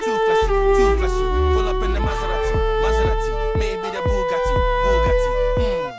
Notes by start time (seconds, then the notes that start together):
0.00 A4
0.48 G4
0.97 F#4
1.98 A4
3.94 B4